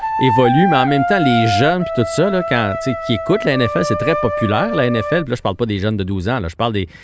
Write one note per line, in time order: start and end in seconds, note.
0.00 0.43 A5
0.43 0.87 G5
0.87 1.75 F5
1.78 3.50 E5
3.50 5.27 D5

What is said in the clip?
évolue, mais en même temps, les jeunes, puis tout ça, là, quand, qui écoutent la NFL, c'est très populaire, la NFL. Puis là, je parle pas des jeunes de 12 ans, là, je parle des,